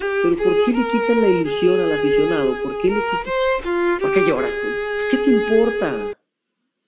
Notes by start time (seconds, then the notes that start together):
0.00 G4
0.38 G#4
0.73 A#4
1.44 G#4
2.88 A#4
3.25 C5
3.64 F4
3.99 G4
4.36 G#4